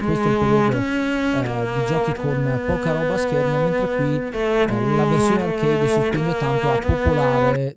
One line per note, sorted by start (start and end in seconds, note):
0.00 0.72 G#3
0.72 1.45 C#4
1.46 2.16 A#3
2.16 4.32 B3
4.32 4.69 A3
4.69 5.40 G#3
5.40 6.12 A3
6.15 6.82 A#3
6.82 7.55 B3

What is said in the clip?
questo è il periodo eh, di giochi con poca roba a schermo, mentre qui eh, la versione arcade si spinge tanto a popolare